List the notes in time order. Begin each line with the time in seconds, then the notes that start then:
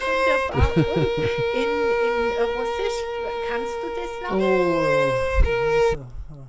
0.00 C5
0.51 A#4
4.39 C5
5.44 A#4